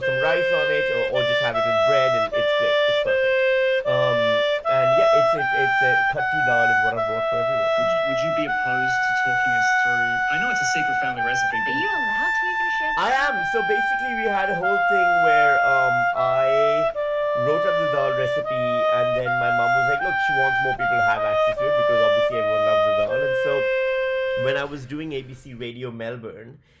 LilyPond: \new Staff \with { instrumentName = "clarinet" } { \time 4/4 \tempo 4 = 78 c''4. d''8 e''4 d''4 | c''4 d''4 e''4 g''4 | fis''4 e''2 fis''4~ | fis''2~ fis''8 g''8 a''4~ |
a''4 g''2 f''4~ | f''4 e''4 d''2 | dis''4 f''4 g''4 f''8 dis''8 | d''4 dis''4 c''2 | }